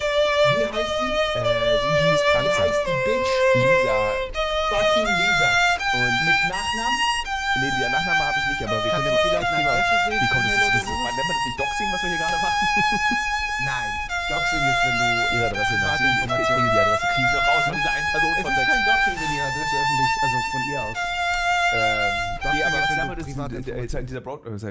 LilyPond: \new Staff \with { instrumentName = "violin" } { \time 4/4 \tempo 4 = 83 d''4 dis''4 d''2 | c''2 dis''4 f''4 | g''4 ais''4 g''2 | dis''4 f''4 g''4 ais''4 |
gis''2.~ gis''8 f''8~ | f''4. g''4 e''4 f''8~ | f''8 gis''4 g''4 a''4.~ | a''4 f''2 g''4 | }